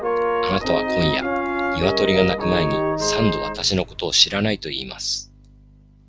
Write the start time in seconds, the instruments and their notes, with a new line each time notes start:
0.00 tuba A#3, trombone F4, horn A#4, trumpet C#5
0.60 tuba C4, trombone D#4, horn G#4, trumpet D#5
0.87 horn F#4
1.19 trombone C#4, tuba C#4, horn F4, trumpet F5
1.79 tuba G3, horn A#4, trumpet D#5
2.08 trombone A#3
2.39 tuba D#3, trombone D#4, horn G#4, trumpet C#5
2.69 horn G4
2.98 tuba G#3, horn G#4, trumpet C5